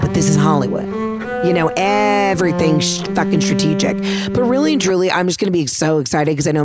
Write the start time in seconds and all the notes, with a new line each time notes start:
0.00 G3
0.91 A3
1.23 B3
1.82 C4
2.41 F3
3.04 G3